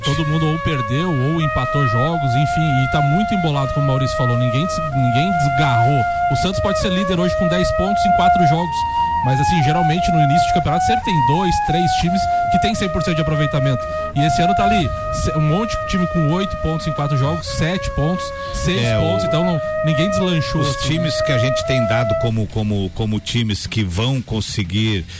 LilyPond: \new Staff \with { instrumentName = "flute" } { \time 4/4 \tempo 4 = 86 cis''2 dis''4 f''4~ | f''4 dis''2 f''4~ | f''4~ f''16 dis''8 cis''8 dis''4 f''8.~ | f''16 ais''4 gis''8 fis''8 f''4 fis''8 ais''16~ |
ais''16 gis''8 fis''8 f''4 dis''4.~ dis''16~ | dis''16 f''4 dis''2~ dis''8.~ | dis''4 cis''2 e''4 | dis''4 cis''4 dis''4 e''4 | }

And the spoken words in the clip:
Todo mundo ou perdeu ou empatou jogos, enfim, e tá muito embolado, como o Maurício falou. Ninguém, ninguém desgarrou. O Santos pode ser líder hoje com 10 pontos em quatro jogos. Mas assim, geralmente no início de campeonato sempre tem dois, três times que tem 100% de aproveitamento. E esse ano tá ali um monte de time com oito pontos em quatro jogos, sete pontos, seis É, pontos, o- então não, ninguém deslanchou. Os assim, times que a gente tem dado como, como, como times que vão conseguir